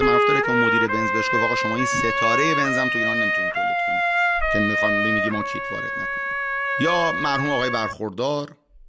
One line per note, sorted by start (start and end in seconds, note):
0.00 0.43 G#4
0.43 0.87 A#4
0.88 1.76 C5
1.76 2.64 C#5
2.64 3.52 D#5
3.54 4.41 F5
4.41 5.29 D#5
5.31 7.93 C#5